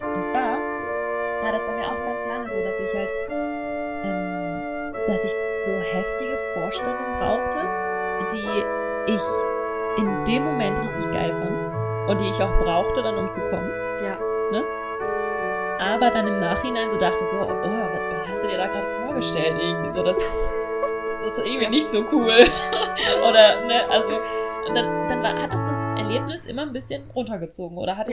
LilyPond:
<<
  \new Staff \with { instrumentName = "trumpet" } { \time 4/4 \tempo 4 = 73 d''2. e''4 | f''2 e''2~ | e''16 d''2. cis''8.~ | cis''16 b'2 cis''4.~ cis''16~ |
cis''16 b'4 cis''4 d''4 e''8 d''16~ | d''16 cis''4 d''4 b'4 d''8.~ | d''16 cis''2~ cis''8. d''4 | e''4 cis''4 b'4 a'4 | }
  \new Staff \with { instrumentName = "horn" } { \time 4/4 a'4 d''2 cis''4 | d''2 cis''2~ | cis''16 b'4 a'4 b'4. a'16~ | a'4~ a'16 gis'4 a'4.~ a'16~ |
a'16 b'4 a'2 b'8.~ | b'16 a'2 b'4 gis'8.~ | gis'16 a'2.~ a'8. | b'4. a'4 gis'8 e'4 | }
  \new Staff \with { instrumentName = "trombone" } { \time 4/4 f'2. a'4~ | a'1~ | a'16 fis'2 e'4.~ e'16~ | e'16 fis'4 e'2~ e'8.~ |
e'2~ e'16 fis'4 e'8.~ | e'4~ e'16 fis'4 e'4.~ e'16~ | e'2. fis'4 | e'2 d'4 cis'4 | }
  \new Staff \with { instrumentName = "tuba" } { \time 4/4 d'4 ais2 a4 | d'2 a2~ | a16 b4 fis4 gis4 a8.~ | a16 d4 e4 a,4 a8.~ |
a16 gis4 a4 gis8 fis8 gis8.~ | gis16 a4 fis4 gis4 e8.~ | e16 a2 gis8. fis4 | gis4 a4 e4 a,4 | }
>>